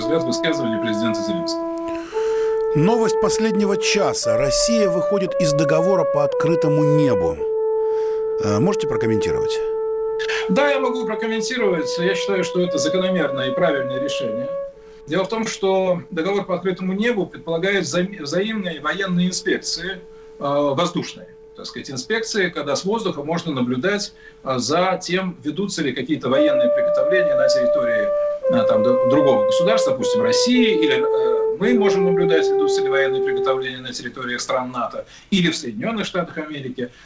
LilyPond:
\new Staff \with { instrumentName = "horn" } { \time 4/4 \tempo 4 = 57 e'2 a'2 | d''4 cis''4 b'4 a'4~ | a'2. b'4 | cis''2 a'2~ |
a'1~ | a'1~ | a'4 d''2 c''4~ | c''8 b'8 a'4 g'2 | }